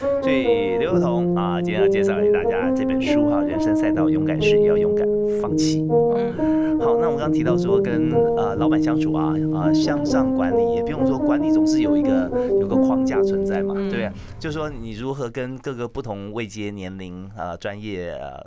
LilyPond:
\new Staff \with { instrumentName = "tuba" } { \time 4/4 \tempo 4 = 137 cis'8 c'8 ais4 f2 | g4 gis8 ais8 c'4 d'4 | dis'4 dis4 gis2~ | gis8 dis4 ais4 dis'4 ais8~ |
ais8 dis8 f8 g8 dis8 ais4 dis8~ | dis2 dis'8 d'8 c'4 | ais4 c'8 d'8 dis'4 d'8 c'8 | b8 g8 c'4 g2 | }